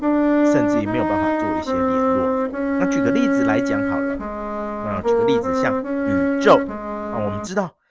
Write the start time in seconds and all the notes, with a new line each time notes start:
0.00 D4
0.84 D#4
1.65 C4
2.52 C#4
4.18 G#3
5.03 A#3
5.41 C4
5.83 C#4
6.67 G#3